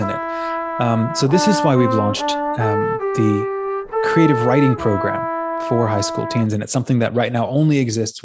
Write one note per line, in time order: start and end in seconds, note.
0.00 1.28 E4
1.31 1.73 D4
1.73 2.16 C4
2.17 2.59 D4
2.59 2.99 A4
2.99 3.85 G4
3.92 4.77 A4
4.77 6.46 E4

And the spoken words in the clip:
in it. Um, so this is why we've launched um, the creative writing program for high school teens, and it's something that right now only exists